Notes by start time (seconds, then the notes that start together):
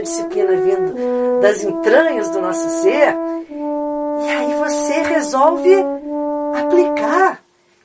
0.00 E4
0.30 F#4
0.92 B3
1.57 E4
3.49 D4
5.39 C#4
6.00 D4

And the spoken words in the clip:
disciplina vindo das entranhas do nosso ser. E aí você resolve aplicar